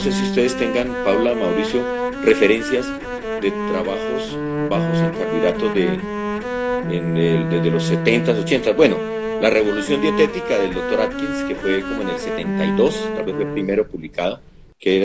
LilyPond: \new Staff \with { instrumentName = "cello" } { \time 4/4 \tempo 4 = 140 g4 c'4 b4 a4 | b4 cis'4 d'8 cis'8 b8 a8 | gis4 a4 d4 e4 | a4 gis8 fis8 gis4 b4 |
e1 | a2~ a8 d'8 gis4 | ais4 b4 cis'4 d'8 cis'8 | b8 a8 g4 a4 d4 | }